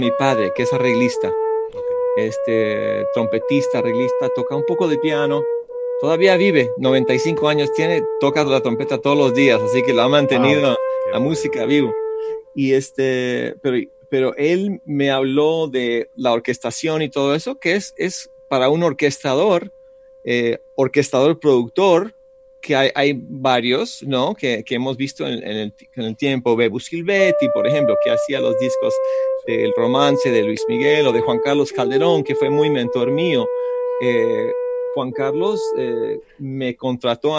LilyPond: \new Staff \with { instrumentName = "horn" } { \time 4/4 \tempo 4 = 53 cis''8 b'8 a'8 b'8 cis''4 b'4 | ais'4 b'4 a'2 | b'4 c''4 a'4 c''4~ | c''1~ |
c''1~ | c''1 | d''4 c''4 b'4 a'4 | g'8 a'8 b'2 a'4 | }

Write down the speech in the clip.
mi padre, que es arreglista. Este trompetista, arreglista, toca un poco de piano. Todavía vive, 95 años tiene, toca la trompeta todos los días, así que lo ha mantenido la música vivo. Y este, pero, pero él me habló de la orquestación y todo eso, que es, es para un orquestador, eh, orquestador productor, que hay, varios, ¿no? Que, hemos visto en, el, tiempo. Bebus Gilbetti, por ejemplo, que hacía los discos del romance de Luis Miguel o de Juan Carlos Calderón, que fue muy mentor mío. Eh, Juan Carlos eh, me contrató